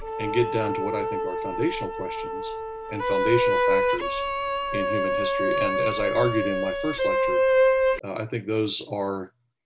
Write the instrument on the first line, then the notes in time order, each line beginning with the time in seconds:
violin
0.00 A4
2.99 B4
4.00 C#5
6.98 C5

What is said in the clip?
and get down to what I think are foundational questions and foundational factors in human history. And as I argued in my first lecture, uh, I think those are